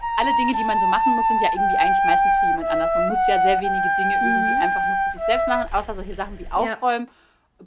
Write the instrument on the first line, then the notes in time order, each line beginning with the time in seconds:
flute
0.00 A#5
0.52 A5
1.55 G5
2.59 E5
3.09 F#5
3.62 G5
5.16 E5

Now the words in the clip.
alle Dinge, die man so machen muss, sind ja irgendwie eigentlich meistens für jemand anders. Man muss ja sehr wenige Dinge mhm. irgendwie einfach nur für sich selbst machen, außer solche Sachen wie Aufräumen, ja.